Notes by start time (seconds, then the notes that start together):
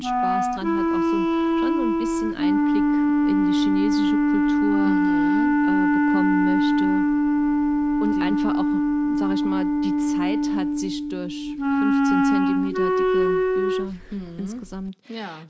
0.00 B3
0.61 E4
2.35 D4
11.58 C#4
12.71 F#4